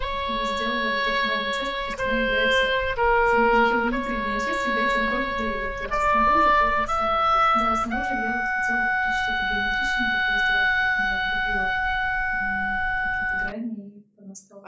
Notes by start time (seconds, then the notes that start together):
0.00 C#5
1.98 C5
2.96 A#4
3.91 C#5
5.90 D5
6.87 E5
7.90 F#5